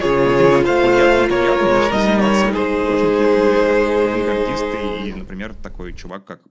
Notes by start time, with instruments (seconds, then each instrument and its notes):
0.00 cello C#3, viola F4, violin G#4 C#5
0.64 cello A3, violin C5 F5
1.28 cello A#3, violin A#4 C#5
1.59 cello G#3
1.91 cello G3, viola D#4, violin D#5
2.20 violin C#5
2.51 cello G#3, violin G#4 C5